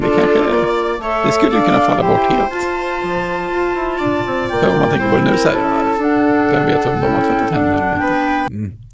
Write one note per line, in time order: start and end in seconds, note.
0.00 0.49 D4
0.00 0.99 F4
0.00 0.51 A4
0.00 0.99 D5
0.49 0.98 A#3
0.49 1.01 D5
0.98 1.48 A3
0.98 1.98 A4
0.98 1.51 C#5
0.98 1.50 E5
1.50 2.01 D4
1.50 2.01 D5
1.50 1.99 F5
1.98 2.49 E4
1.98 2.48 G4
1.98 3.97 C5
1.98 2.49 G5
2.49 2.99 F4
2.49 4.98 F4
2.49 4.48 A5
3.02 3.51 F3
3.51 3.74 F4
3.74 3.99 E4
3.97 4.24 D4
3.97 4.97 D5
4.25 4.50 C4
4.48 4.98 A#3
4.48 5.48 G5
4.98 5.48 C4
4.98 5.98 E4
4.98 5.23 C5
5.27 5.51 A#4
5.50 5.97 C#4
5.50 8.01 A4
5.50 6.02 A5
5.97 6.97 D4
5.97 6.99 D4
5.97 7.01 F#5
7.00 7.50 C#4
7.00 7.52 E4
7.00 7.50 G5
7.50 7.99 D4
7.50 8.48 D4
7.50 7.98 F#5
7.98 8.48 B3
7.98 8.48 B4
7.98 8.48 G5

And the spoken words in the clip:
det kanske, det skulle ju kunna falla bort helt. För om man tänker på det nu så här, vem vet om de har tvättat händerna eller inte. Mm.